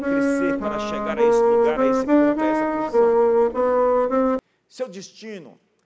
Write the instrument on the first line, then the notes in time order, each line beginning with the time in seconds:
bassoon
0.00 C#4
0.60 G#3
1.16 A#3
1.75 C4
2.06 D4
2.36 D#4
2.92 A#3
3.53 B3
4.09 C4